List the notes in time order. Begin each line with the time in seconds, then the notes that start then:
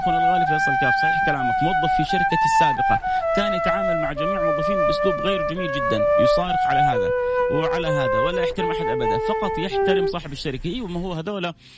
0.00 F#5
0.46 G5
1.36 F#5
2.07 G5
2.29 A5
2.76 G5
3.01 F#5
3.20 E5
4.15 D5
5.55 C#5
5.96 D5
6.46 F#5
6.92 B4
7.84 C5
8.30 B4
8.57 A4
9.69 G4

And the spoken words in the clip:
أخونا الغالي فيصل كاف. صحيح كلامك. موظف في شركتي السابقة. كان يتعامل مع جميع الموظفين بأسلوب غير جميل جدا. يصارخ على هذا وعلى هذا ولا يحترم أحد أبدا. فقط يحترم صاحب الشركة. أيوة ما هو هذولا